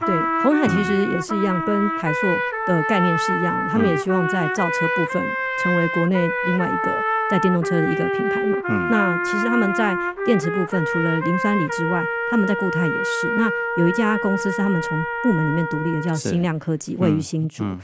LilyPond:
\new Staff \with { instrumentName = "trumpet" } { \time 4/4 \tempo 4 = 118 e'4 fis'4. e'4. | b'4 a'2~ a'8 g'8 | fis'4 b'4 c''2 | b'4 a'2 g'4~ |
g'4 f'2. | g'8 gis'8 ais'4 c''4 ais'4~ | ais'1~ | ais'1 | }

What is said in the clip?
对，红海其实也是一样，嗯、跟台塑的概念是一样，他们也希望在造车部分成为国内另外一个在电动车的一个品牌嘛。嗯，那其实他们在电池部分除了磷酸锂之外，他们在固态也是。那有一家公司是他们从部门里面独立的，叫新亮科技，位于新竹，